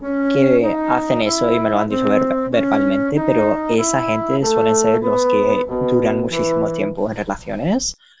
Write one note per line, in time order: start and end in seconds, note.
0.00 0.61 C#4
0.61 1.24 D#4
1.24 1.87 E4
1.89 2.50 C4
2.50 3.13 C#4
3.14 3.77 D#4
3.77 4.40 E4
4.41 5.01 A3
5.01 5.64 B3
5.67 6.30 B2
6.30 6.93 E3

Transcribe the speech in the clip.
que hacen eso y me lo han dicho ver- verbalmente, pero esa gente suelen ser los que duran muchísimo tiempo en relaciones,